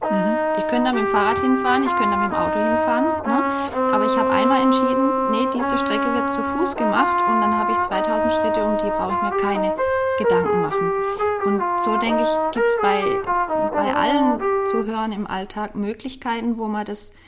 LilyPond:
\new Staff \with { instrumentName = "trombone" } { \time 4/4 \tempo 4 = 129 dis'2 g'2 | f'4 dis'2 cis'4 | c'1 | cis'2~ cis'8 dis'8 f'4~ |
f'4 dis'2~ dis'8 f'8 | g'8 dis'8 c''4 ais'8 gis'8 g'4 | gis'8 g'8 f'4 dis'4 ais'8 gis'8 | g'8 f'8 dis'8 d'16 c'16 d'4 g'4 | }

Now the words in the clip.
Mhm. Ich könnte da mit dem Fahrrad hinfahren, ich könnte da mit dem Auto hinfahren, ne? aber ich habe einmal entschieden, nee, diese Strecke wird zu Fuß gemacht und dann habe ich 2000 Schritte, um die brauche ich mir keine Gedanken machen. Und so denke ich, gibt's bei, bei allen Zuhörern im Alltag Möglichkeiten, wo man das